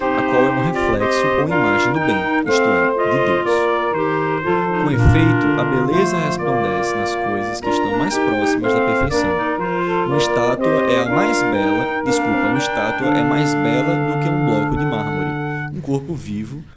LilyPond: <<
  \new Staff \with { instrumentName = "trumpet" } { \time 4/4 \tempo 4 = 122 c''4. d''8 dis''4 f''4 | g''4 f''4 dis''4 d''4 | c''2 ais'2 | c''4 d''2~ d''8 ais''8~ |
ais''8 g''4 f''4 d''4 c''8~ | c''8 d''4 dis''4 f''4 g''8~ | g''8 f''4 g''4 f''4.~ | f''2 fis''2 | }
  \new Staff \with { instrumentName = "saxophone" } { \time 4/4 g'2 c''4 ais'4~ | ais'4 c''2 ais'4~ | ais'4 a'4 f'2~ | f'2.~ f'8 ais'8~ |
ais'4 g'8 c''4 ais'4. | a'8 ais'4 c''4 ais'4.~ | ais'2~ ais'8 a'4.~ | a'1 | }
  \new Staff \with { instrumentName = "clarinet" } { \time 4/4 dis'4. f'8 g'4 f'4 | dis'4 c'4 f'2 | g'4 f'8 dis'8 d'2 | a4 ais2~ ais8 f'8 |
d'8 g'8 dis'8 c'4 d'8 dis'8 f'8~ | f'4. g'4 f'4 dis'8~ | dis'8 d'2.~ d'8~ | d'1 | }
  \new Staff \with { instrumentName = "tuba" } { \time 4/4 c'2. d'4 | dis'4 a2 ais4 | dis4 f4 ais,4 d4 | f4 ais2~ ais8 d'8 |
ais8 dis'4 a4 ais4 f8~ | f8 ais4 c'4 d'4 dis'8~ | dis'8 ais8 c'8 d'4 d4.~ | d1 | }
>>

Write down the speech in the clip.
a qual é um reflexo ou imagem do bem, isto é, de Deus. Com efeito, a beleza resplandece nas coisas que estão mais próximas da perfeição. Uma estátua é a mais bela, desculpa, uma estátua é mais bela do que um bloco de mármore, um corpo vivo